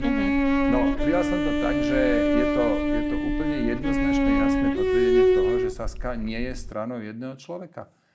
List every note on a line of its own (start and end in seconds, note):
0.00 0.95 C#4
0.98 3.81 D4
3.81 4.75 C#4
4.75 5.70 F#4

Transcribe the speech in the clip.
Uh-huh. No, prijal som to tak, že je to, je to úplne jednoznačné jasné potvrdenie toho, že Saska nie je stranou jedného človeka.